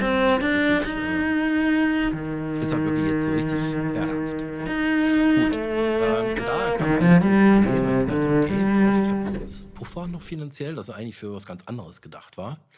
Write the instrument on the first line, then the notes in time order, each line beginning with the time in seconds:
cello
0.00 C4
0.40 D4
0.84 D#4
2.12 D#3
4.66 D#4
5.51 A3
6.39 A#3
6.79 D#3
7.01 F3
7.21 G3
7.65 C3
8.08 D3
8.48 G3